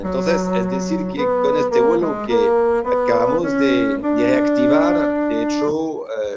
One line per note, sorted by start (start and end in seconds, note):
0.03 1.16 F#3
1.16 1.70 B3
1.70 1.98 A#3
2.01 2.28 G#3
2.28 2.83 A#3
2.83 3.40 B3
3.41 3.98 C#4
4.02 5.71 D4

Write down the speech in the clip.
Entonces, es decir, que con este vuelo que acabamos de, de reactivar, de hecho,